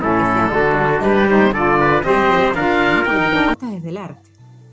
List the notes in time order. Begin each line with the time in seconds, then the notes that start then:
0.00 A2 C#4 E4 A4
0.50 D3 D4 F#4
1.00 G3 G4 B4
1.27 D#4 C5
1.52 D3 F4 A4 D5
1.80 B4
2.02 C4 G4 C5 D#5
2.53 D4 F4 A#4 F5
3.04 D#4 G5
3.32 D4